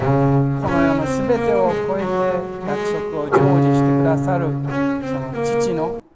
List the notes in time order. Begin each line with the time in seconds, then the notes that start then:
0.00 C#3
0.68 C#4
1.02 C4
1.34 A#3
1.67 G#3
2.00 F#3
2.66 G#3
3.36 C#3
4.70 C#4
5.01 C4
5.33 A#3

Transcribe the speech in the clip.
この世のすべてを超えて約束を成就してくださるその父の